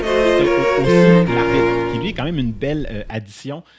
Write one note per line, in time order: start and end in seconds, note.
0.00 0.41 A3
0.00 0.23 F#4
0.00 0.44 C5
0.00 0.43 D#5
0.23 0.64 F4
0.44 0.86 A#3
0.44 0.84 A#4
0.44 0.82 C#5
0.65 0.85 F#4
0.82 1.26 F3
0.82 1.06 F4
0.82 1.26 A4
0.82 1.24 C5
1.07 1.26 D#4
1.26 2.09 A#2
1.26 2.09 C#4
1.26 2.10 F4
1.26 2.08 A#4